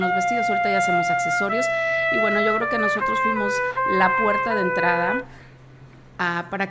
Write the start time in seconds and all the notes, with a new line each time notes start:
0.00 F5
1.48 E5
2.60 D5
3.00 C5
3.34 B4
3.75 C5
4.49 B4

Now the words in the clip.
los vestidos, ahorita ya hacemos accesorios. Y bueno, yo creo que nosotros fuimos la puerta de entrada para